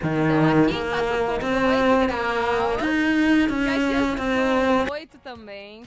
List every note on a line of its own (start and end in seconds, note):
0.02 0.71 D#3
0.71 1.40 A#3
1.41 2.09 C4
2.09 2.79 A#3
2.80 3.49 D#4
3.49 4.17 C#4
4.17 4.87 C4